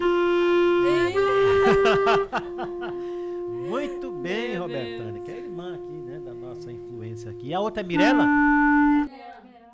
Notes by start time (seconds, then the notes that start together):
0.00 F4
1.13 G4
2.25 F4
7.92 D4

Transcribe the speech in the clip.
cebola. Muito bem, Meu Robertânia, Deus. que é a irmã aqui, né? Da nossa influência aqui. E a outra é Mirella? É melhor.